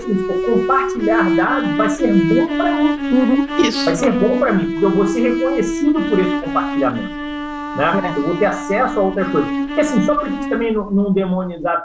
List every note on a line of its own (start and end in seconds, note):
0.00 0.99 F#4
0.99 1.47 E4
1.47 1.96 D4
1.99 2.48 E4
2.48 2.97 D4
2.98 3.47 C#4
3.47 3.72 D4
3.72 3.96 C#4
3.96 4.46 B3
4.47 5.95 E4
5.95 6.42 D4
6.42 6.92 C#4
6.94 9.17 D4
9.17 9.67 C#4
9.67 10.17 D4
10.19 10.69 C#4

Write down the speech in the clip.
seguinte, pô, compartilhar dados vai ser bom para mim. Uhum. Isso. Vai ser bom para mim, porque eu vou ser reconhecido por esse compartilhamento. Né? É. Eu vou ter acesso a outras coisas. E assim, só para a gente também não, não demonizar